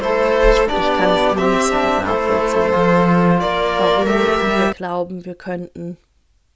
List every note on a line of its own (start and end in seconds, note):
0.00 0.67 A3
0.00 0.67 E4
0.00 0.69 A4
0.00 0.67 C5
0.67 1.37 B3
0.67 1.34 D4
0.67 2.04 G4
0.67 1.35 D5
1.37 2.04 C4
1.37 1.70 C4
1.37 2.05 E5
1.70 2.04 D4
2.04 2.72 A3
2.04 2.71 E4
2.04 3.39 A4
2.04 3.39 C5
2.71 3.42 F3
2.71 4.06 F4
3.39 4.06 A#3
3.39 4.73 A#4
3.39 4.06 D5
4.06 4.40 A3
4.06 4.73 G4
4.06 4.73 E5
4.41 4.73 G3